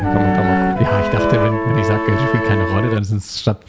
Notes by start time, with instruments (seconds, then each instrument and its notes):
0.00 cello F#3, saxophone D4, oboe A4, flute F#5
0.38 saxophone C#4
0.74 cello G#3, saxophone B3, oboe B4, flute E5
1.12 saxophone E4, flute D5
1.48 cello A3, oboe A4, flute C#5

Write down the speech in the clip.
dann kann man da mal gucken. Ja, ich dachte, wenn, wenn ich sage, Geld spielt keine Rolle, dann sind es statt